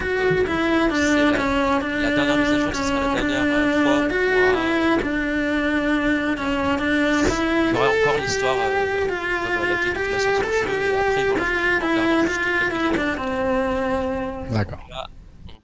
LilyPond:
\new Staff \with { instrumentName = "cello" } { \time 4/4 \tempo 4 = 132 fis'4 e'4 d'4 cis'4 | d'2 cis'4 d'4~ | d'4 fis'4 e'4 d'4~ | d'2 cis'4 d'4 |
e'4 a'4 g'2 | f'2 g'4 a'8 g'8~ | g'4 f'4 e'4 f'4 | e'8 d'8 c'2. | }